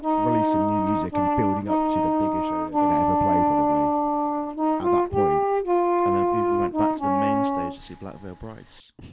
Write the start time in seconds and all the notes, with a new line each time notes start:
0.00 D#4
1.09 D4
1.63 D#4
2.69 D4
4.55 D#4
4.80 F4
5.09 G4
5.62 F4
6.70 D#4
6.97 C#4